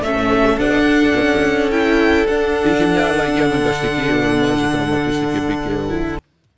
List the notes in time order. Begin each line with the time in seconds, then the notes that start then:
0.00 A3 C#4 A4 E5
0.57 D4 F#5
1.14 C#4
1.70 E4 G5
2.26 D4 F#5
3.38 D3
5.88 E4